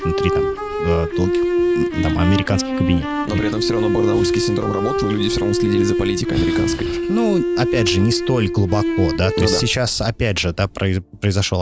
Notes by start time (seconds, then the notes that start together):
0.00 G4
0.56 G#4
1.11 F4
1.91 D#4
2.17 D4
2.46 C4
3.01 D4
3.28 D#4
3.54 F4
4.61 G4
5.15 F4
6.24 E4
6.79 F4
8.69 E4
9.19 A4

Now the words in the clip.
внутри там долгих там, американских кабинетов. Но при этом все равно барнаульский синдром работал, и люди все равно следили за политикой американской. Ну, опять же, не столь глубоко, да. То ну есть да. сейчас, опять же, да, произошел